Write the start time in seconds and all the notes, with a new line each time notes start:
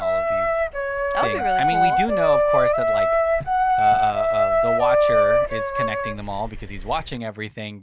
0.00 E5
0.73 C#5
1.38 F#5
2.07 D5
2.72 E5
3.44 F#5
4.13 E5
4.79 D5
5.49 C#5